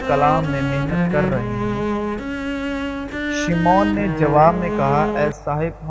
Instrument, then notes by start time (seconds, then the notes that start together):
cello
0.00 C4
0.44 C#4
0.90 F3
1.10 F#3
1.33 G#3
2.18 C#4
3.12 D4
3.52 D#4
3.97 D#3
4.44 G#3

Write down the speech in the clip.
کلام میں محنت کر رہے ہیں شمون نے جواب میں کہا، اے صاحب،